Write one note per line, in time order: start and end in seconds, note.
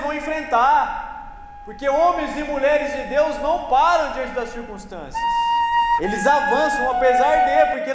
0.00 5.14 G#5
5.14 6.00 A#5
6.03 6.88 G#5
6.89 7.74 F#5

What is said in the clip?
vão enfrentar, porque homens e mulheres de Deus não param diante das circunstâncias. Eles avançam apesar de, porque